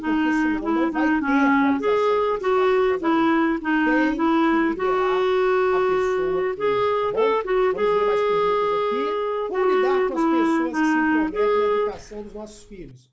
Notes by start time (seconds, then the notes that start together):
0.00 D#4
0.62 E4
0.91 D#4
1.20 C#4
1.80 G#4
2.40 F#4
2.99 E4
3.61 D#4
4.15 E4
4.76 F#4
6.57 G#4
7.13 A4
7.44 F#4
7.74 G#4
9.50 F#4
10.12 E4
10.70 D#4
11.32 G#4